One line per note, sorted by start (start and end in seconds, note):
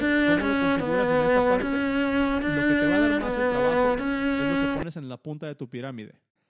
0.00 0.40 D4
0.40 0.79 C#4
0.79 1.59 B3
1.61 2.41 C#4
2.41 3.21 D4
3.21 3.98 B3
3.98 4.78 C#4